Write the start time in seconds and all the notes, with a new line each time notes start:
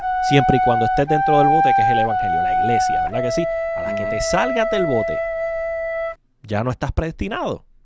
0.00 F#5
1.06 G5
2.07 F#5
3.11 E5